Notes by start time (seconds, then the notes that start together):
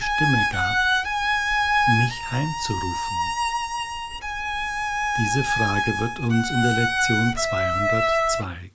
0.00 G#5
0.53 F#5
1.04 G#5
2.10 A#5
4.21 G#5
6.29 F#5
7.36 E5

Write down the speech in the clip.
Stimme gab, mich heimzurufen? Diese Frage wird uns in der Lektion 202